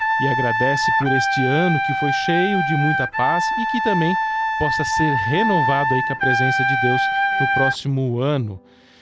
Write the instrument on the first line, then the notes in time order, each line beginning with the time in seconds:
trumpet
0.00 A5
1.04 G5
3.12 A5
6.20 G5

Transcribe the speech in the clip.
e agradece por este ano que foi cheio de muita paz e que também possa ser renovado aí com a presença de Deus no próximo ano.